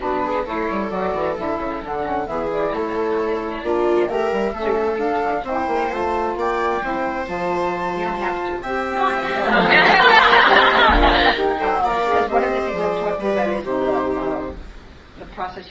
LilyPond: <<
  \new Staff \with { instrumentName = "flute" } { \time 4/4 \tempo 4 = 132 b'4 cis''4 d''4 e''4 | fis''4 e''8 d''8 cis''2 | d''4 e''2 f''4 | g''4 a''4 g''2 |
a''2. g''4~ | g''4 f''2 dis''4 | f''4 g''4 f''4 dis''4 | d''2 c''2 | }
  \new Staff \with { instrumentName = "viola" } { \time 4/4 fis'8 gis'8 a'2.~ | a'4 gis'4 a'2 | f'4 ais'4 a'2 | c''2 d''4 c''4~ |
c''2. e''4~ | e''4 c''4 d''4 c''4 | ais'4. c''8 d''4 c''4~ | c''4 b'4 g'2 | }
  \new Staff \with { instrumentName = "saxophone" } { \time 4/4 d'4 e'4 fis'4 e'4 | d'8 cis'8 b8 e'2~ e'8 | d'4 g'4 cis'4 d'4 | e'4 f'2 e'4 |
f'2. g'4~ | g'4 a'4 ais'4 g'4 | f'4 g'8 a'8 ais'8 gis'8 g'4 | gis'4 g'8 f'8 dis'2 | }
  \new Staff \with { instrumentName = "bassoon" } { \time 4/4 b4 a8 g8 fis8 e8 d8 cis8 | d4 e4 a2 | ais4 a8 g8 a4 d'4 | c'8 ais8 a4 ais4 c'4 |
f2 f'4 c'4~ | c'4 f4 ais4 c'4 | d'4 dis'4 ais4 c'4 | f4 g4 c2 | }
>>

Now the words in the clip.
and then get married or then get the benefits? Or has that happened yet? Yeah. So you're coming to my talk later? Yeah. You don't have to. No, I am. Because um, one of the things I'm talking about is the um, the process